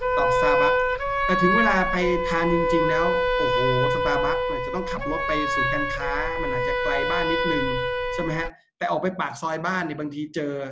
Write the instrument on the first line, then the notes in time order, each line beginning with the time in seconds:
oboe
0.00 B4
0.99 C#5
2.00 B4
5.00 C#5
6.00 B4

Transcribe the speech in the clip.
ตอบ Starbucks แต่ถึงเวลาไปทานจริง ๆ แล้วโอ้โห Starbucks เนี่ยจะต้องขับรถไปศูนย์การค้า มันอาจจะไกลบ้านนิดนึง ใช่ไหมฮะแต่ออกไปปากซอยบ้านเนี่ยบางทีเจอ